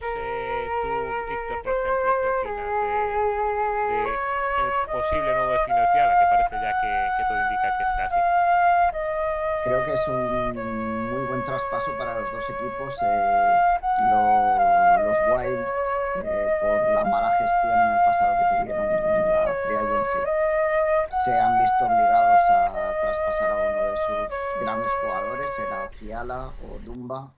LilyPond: \new Staff \with { instrumentName = "flute" } { \time 4/4 \tempo 4 = 74 ais'2 c''4 gis'4~ | gis'4 cis''4 dis''4 f''4 | fis''2 f''4 dis''4~ | dis''4 cis''2. |
f''4 fis''4 f''8 dis''8 cis''4 | dis''4 f''2 dis''4 | cis''4 dis''4 fis''4 f''4 | dis''2 cis''2 | }